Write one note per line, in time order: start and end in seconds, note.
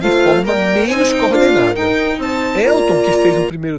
0.00 0.44 A3
0.00 0.43 F4
0.00 0.45 C5
0.00 0.44 F5
0.43 0.87 A#3
0.43 0.87 A#4
0.43 0.85 D5
0.43 0.88 G5
0.85 1.29 C4
0.85 1.32 D#4
0.85 1.51 C5
0.85 1.10 G#5
1.11 1.33 G5
1.29 1.73 D4
1.29 1.74 F4
1.29 1.75 F5
1.52 2.18 A#4
1.74 2.61 D#4
1.74 2.18 D#4
1.74 2.19 G5
2.18 2.62 C4
2.18 2.62 C5
2.18 2.65 A5
2.63 3.50 A#3
2.63 3.50 F4
2.63 3.50 D5
2.63 3.50 A#5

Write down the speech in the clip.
de forma menos coordenada. Elton, que fez um primeiro